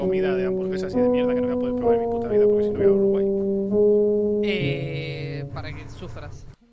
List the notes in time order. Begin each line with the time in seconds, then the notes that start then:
0.00 F#3
0.93 B3
1.82 A#3
2.28 G#3
2.78 G3
3.70 G#3
4.60 C#3